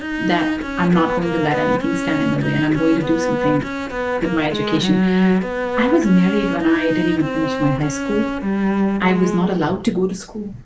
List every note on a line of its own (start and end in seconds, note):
0.00 0.60 D#4
0.61 0.91 C#4
0.93 1.22 B3
1.22 1.51 A#3
1.51 1.80 B3
1.80 2.40 C#4
2.41 2.71 D#4
2.74 3.01 C#4
3.01 3.61 B3
3.62 3.90 C#4
3.90 4.20 B3
4.24 4.50 A#3
4.50 4.80 G#3
4.82 5.42 F#3
5.42 6.02 B3
6.03 6.60 C#4
6.60 7.20 D#4
7.20 7.80 C4
7.81 8.41 C#4
8.41 9.00 G3
9.00 9.60 G#3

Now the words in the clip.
that I'm not going to let anything stand in the way and I'm going to do something with my education. I was married when I didn't even finish my high school. I was not allowed to go to school.